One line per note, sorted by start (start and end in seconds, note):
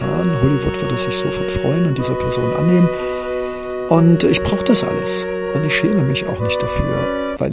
0.00 1.96 F#3
0.00 7.34 F#4
0.00 1.96 A#4
0.00 1.94 C#5
1.96 2.94 B3
1.96 3.91 B4
1.96 3.93 D#5
2.95 3.93 B2
3.91 6.37 F#3
3.91 6.37 A#4
3.91 6.39 C#5
6.37 6.86 B3
6.37 7.36 B4
6.37 7.37 D5
6.89 7.37 C#4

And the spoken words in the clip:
Haaren, Hollywood würde sich sofort freuen und dieser Person annehmen. Und ich brauche das alles. Und ich schäme mich auch nicht dafür, weil